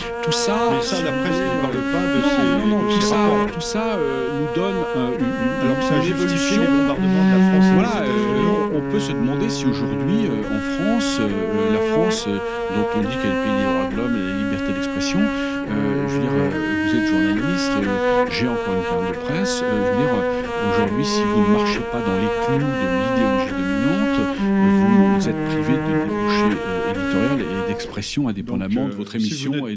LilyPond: \new Staff \with { instrumentName = "cello" } { \time 4/4 \tempo 4 = 69 ais4 c'4 cis'4 gis4 | ais2 c'4 cis'4 | fis4 gis4 cis2 | cis'4 a4 ais4 c'4 |
cis'2 cis4 dis'4 | cis'8 b8 ais4 b4. ais8 | gis4 ais4 c'4 cis'4 | g4 dis4 gis8 ais8 cis'8 ais8 | }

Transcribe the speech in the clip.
tout ça Mais ça la presse ne parle pas de non, ces non non de tout ces ça rapports. tout ça euh, nous donne euh, une, alors que ça une évolution les bombardements de la France et voilà, des États-Unis. on, on, peut se demander si aujourd'hui en France la France dont on dit qu'elle est le pays des droits de l'homme et la liberté d'expression euh, je veux dire, euh, vous êtes journaliste, euh, j'ai encore une carte de presse. je veux dire, aujourd'hui, si vous ne marchez pas dans les clous de l'idéologie dominante, vous êtes privé de débouchés éditorial et d'expression indépendamment Donc, de votre émission si et